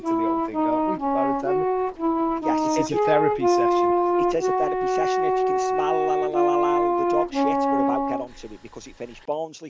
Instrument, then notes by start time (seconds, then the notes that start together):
saxophone
0.00 E4
0.50 D#4
0.97 C#4
1.42 F#4
1.96 E4
2.39 D#4
2.90 G#4
3.37 F4
4.37 F#4
6.29 F4
7.29 C#4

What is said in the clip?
to the whole thing, aren't we? By the time we, yes, this if is a you- therapy session. it is a therapy session. If you can smell la la la la la the dog shit, we're about to get onto it because it finished Barnsley